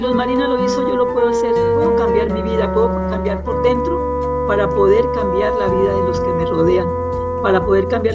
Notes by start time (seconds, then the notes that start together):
0.00 B3
1.15 A#3
2.27 F#3
3.44 B3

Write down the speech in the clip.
Luz Marina lo hizo, yo lo puedo hacer, puedo cambiar mi vida, puedo cambiar por dentro para poder cambiar la vida de los que me rodean, para poder cambiar